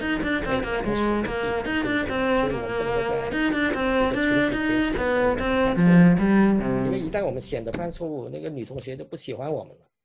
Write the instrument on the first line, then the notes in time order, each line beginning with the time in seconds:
cello
0.00 D#4
0.22 D4
0.45 C4
0.63 A#3
0.84 G#3
1.25 A#3
1.65 D#4
1.85 D4
2.09 C4
2.50 A#3
3.32 D#4
3.52 D4
3.74 C4
4.14 D4
4.51 D#4
4.97 B3
5.38 C4
5.76 F3
6.18 G3
6.59 C3